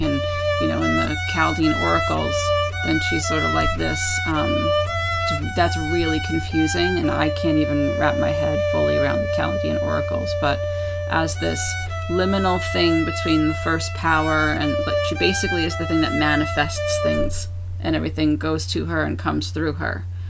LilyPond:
\new Staff \with { instrumentName = "violin" } { \time 4/4 \tempo 4 = 111 d''4. e''8 fis''4 e''4 | d''4 fis''4 e''4 fis''4 | d''4 e''4 fis''2 | g''4 d''2.~ |
d''1~ | d''4 fis''4 e''2~ | e''2 fis''4 d''4 | g''4 e''2 d''4 | }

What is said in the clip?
and you know in the chaldean oracles then she's sort of like this um, that's really confusing and i can't even wrap my head fully around the chaldean oracles but as this liminal thing between the first power and like she basically is the thing that manifests things and everything goes to her and comes through her